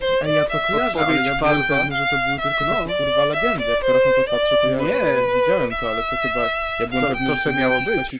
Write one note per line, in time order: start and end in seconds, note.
0.00 0.24 C5
0.24 0.48 D5
0.49 0.96 E5
0.96 1.43 F5
1.44 1.90 G5
1.90 2.37 F5
2.37 2.85 E5
2.88 3.33 D5
3.33 3.57 E5
3.58 3.81 D5
3.81 4.26 C5
4.26 4.74 D5
4.78 5.69 B4
5.69 6.89 E5
6.91 7.13 F5
7.13 8.08 G5